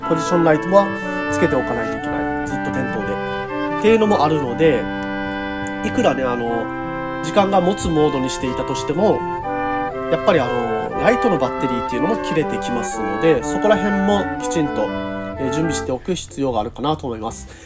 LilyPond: <<
  \new Staff \with { instrumentName = "flute" } { \time 4/4 \tempo 4 = 121 a'8 b'8 cis''4 d''4 e''4 | fis''4 g''2 a''4~ | a''4 g''2.~ | g''1 |
a''4 ais''4 a''4 g''4 | e''4 fis''4 g''4 a''4~ | a''4 g''2 fis''4~ | fis''2 e''2 | }
  \new Staff \with { instrumentName = "oboe" } { \time 4/4 e'4 a'2.~ | a'4 g'8 a'8 b'4 c''8 d''16 e''16 | d''8 a'8 b'2.~ | b'4 c''2.~ |
c''2. d''4 | c''2 d''4 e''4 | d''8 c''8 b'4 cis''4 a'4~ | a'4 b'2 a'8 g'8 | }
  \new Staff \with { instrumentName = "clarinet" } { \time 4/4 cis'8 d'8 e'4 d'4. cis'8 | d'2 g'2 | fis'4 d'2.~ | d'4 e'2. |
f'4 g'4 f'4 d'4 | g'4 a'4 g'2 | fis'4 g'8 fis'8 e'4 d'4~ | d'2. cis'4 | }
  \new Staff \with { instrumentName = "bassoon" } { \time 4/4 a4. g8 fis8 d8 a4 | d4 g2 d'4 | d4 g2.~ | g4 c'2. |
f'4 e'4 f'4 b4 | c'4 b8 a8 b4 c'4 | d'4 g4 a4 d4 | d'8 cis'8 b8 a8 g4 a4 | }
>>